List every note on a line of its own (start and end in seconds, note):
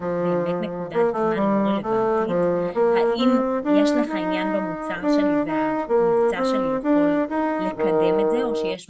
0.00 0.90 F3
0.93 1.12 A#3
1.12 1.35 A3
1.35 1.80 G3
1.82 2.27 A3
2.27 2.72 F3
2.74 3.17 A#3
3.17 3.63 C4
3.63 4.07 D4
4.07 4.98 D#4
5.02 5.46 D4
5.46 5.88 D#4
5.88 6.33 A#3
6.36 6.81 C4
6.82 7.28 D4
7.29 7.74 D#4
7.76 8.75 D#3